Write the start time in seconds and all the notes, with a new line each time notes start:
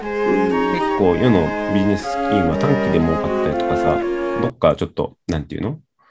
0.00 G#3 G#4 C5 G#5
0.50 D#4 C#5 A#5
0.76 G4 D#5
0.88 C#5
0.98 G#3 D#4 C5 G#5
2.01 C#4 G#4 F5
2.50 G3 A#4 D#5
3.00 G#3 C4 G#4
3.25 F#4
3.49 A3 F4 F5
4.01 A#3 C#4 C#5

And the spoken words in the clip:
うん。結構世のビジネススキームは短期で儲かったりとかさ、どっかちょっと、なんていうの？